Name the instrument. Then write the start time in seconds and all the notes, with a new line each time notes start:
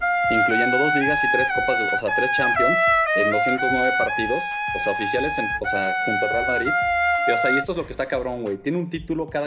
trumpet
0.00 F5
0.50 F#5
1.01 G#5
1.49 F#5
2.06 G#5
2.55 E5
3.05 D#5
3.31 F5
3.57 F#5
4.07 G#5
5.63 F#5
6.65 F5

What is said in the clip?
incluyendo dos ligas y tres copas, de- o sea, tres Champions en 209 partidos, o sea, oficiales, en- o sea, junto al Real Madrid. Y, o sea, y esto es lo que está cabrón, güey, tiene un título cada